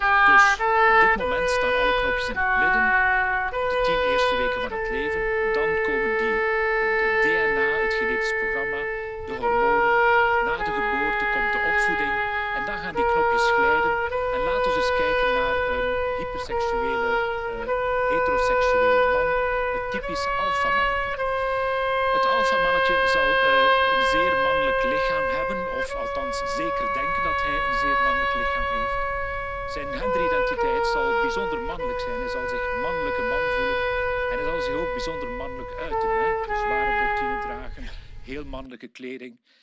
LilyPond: \new Staff \with { instrumentName = "oboe" } { \time 4/4 \tempo 4 = 51 g'8 a'8 b'4 fis'4 b'4 | a'1 | ais'4 gis'2 ais'4 | b'2 ais'4 b'4~ |
b'4 cis''4 c''2~ | c''2 cis''2~ | cis''4. b'8 ais'4 b'4~ | b'2~ b'8 a'8 gis'4 | }